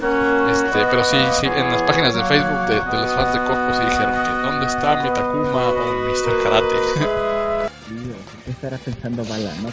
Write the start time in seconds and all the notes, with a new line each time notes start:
0.00 A#3 C#4 F#4 C#5
0.70 B3 D#5
1.08 A#3
1.41 E3 B3 G#4 C#5
2.11 F#3 A#3 F#4
2.84 B2 B3 D#5
5.00 B3
5.54 F#4 B4
6.23 A#3
6.98 G#3 G#4 E5